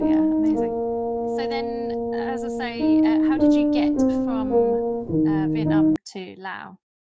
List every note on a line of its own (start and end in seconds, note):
0.00 0.54 D#4
0.54 2.79 A#3
2.79 3.36 D#4
3.38 3.95 D4
3.96 4.50 C4
4.50 5.06 A#3
5.08 5.65 D#3
5.65 5.93 D#4